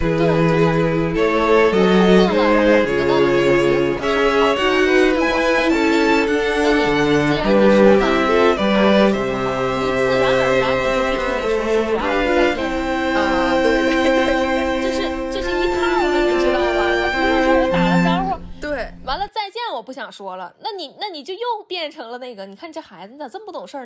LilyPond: <<
  \new Staff \with { instrumentName = "violin" } { \time 4/4 \tempo 4 = 105 b'2 cis''4 dis''4 | c''4 cis''2 e''4 | fis''4 gis''4 a''4 fis''4~ | fis''4 b'4 e''4 d''4 |
e''1~ | e''4 f''4 g''2~ | g''2. a''4~ | a''4 g''2 a''4 | }
  \new Staff \with { instrumentName = "violin" } { \time 4/4 gis'2 a'2 | gis'2. cis''4~ | cis''8 b'4. a'2~ | a'4 g'4. a'8 b'4 |
c''1~ | c''4 b'4 c''2~ | c''1 | d''2 c''2 | }
  \new Staff \with { instrumentName = "viola" } { \time 4/4 e'2. fis'4 | dis'4 f'2 gis'4 | fis'4 e'2 d'4~ | d'2 e'8 f'8 g'4~ |
g'1 | a'4 g'8 f'8 e'2~ | e'2. f'4~ | f'2 e'4 c'4 | }
  \new Staff \with { instrumentName = "cello" } { \time 4/4 e2 a4 fis4 | gis4 cis2 cis'4 | dis'4 e'4 cis'4 d'4 | d4 g4 c'4 g4 |
c2. c'8 b8 | a4 d'4 c'2~ | c'2. f'8 e'8 | d'8 c'8 ais4 c'4 f4 | }
>>